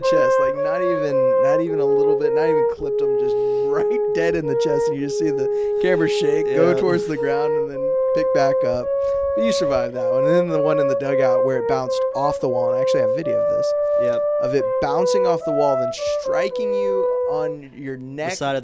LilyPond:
\new Staff \with { instrumentName = "horn" } { \time 4/4 \tempo 4 = 109 c''4 cis''4 c''4 gis'4 | ais'4 gis'2. | ais'4 gis'2.~ | gis'4 ais'4 c''2 |
cis''2 c''4 cis''4 | c''4 ais'8 c''8 cis''8 c''4. | d''2~ d''8 c''8 b'4 | e''4 d''8 c''8 b'2 | }